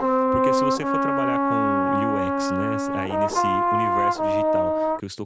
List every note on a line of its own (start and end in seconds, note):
0.00 0.80 C4
0.80 3.09 C#4
3.09 3.30 D#4
3.34 4.16 F4
4.16 5.00 D#4